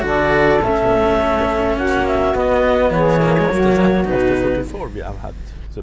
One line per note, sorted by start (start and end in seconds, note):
0.00 0.60 D3
0.00 0.58 F#4
0.00 1.76 A4
0.00 0.62 D5
0.61 1.76 A3
0.61 2.34 C#4
0.61 1.77 E5
1.76 2.33 A#3
1.76 2.91 F#4
1.76 2.06 F#5
2.07 2.35 E5
2.33 2.90 B3
2.33 3.21 B3
2.33 2.91 D#5
2.90 3.47 E3
2.90 3.51 G#4
2.90 4.07 C#5
3.21 3.36 A#3
3.38 3.49 G#3
3.49 4.06 F#3
3.49 4.04 A#3
3.49 4.67 F#4
4.04 4.64 B2
4.04 4.62 D#4
4.04 4.65 B4